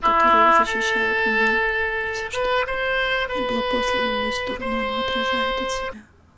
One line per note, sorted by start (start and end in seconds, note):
0.02 0.65 E4
0.65 2.30 A4
2.33 2.66 B4
2.66 3.28 C5
3.28 4.60 B4
4.60 5.92 C5